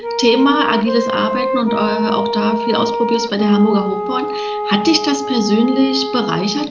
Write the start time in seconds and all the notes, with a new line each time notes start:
0.00 A#4
0.84 C5
1.63 A#4
3.33 G#4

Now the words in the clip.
Thema agiles Arbeiten und äh, auch da viel ausprobierst bei der Hamburger Hochbahn. Hat dich das persönlich bereichert?